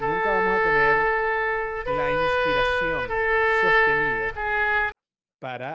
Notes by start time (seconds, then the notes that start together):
0.00 A4
1.85 B4
3.08 A4
4.35 G#4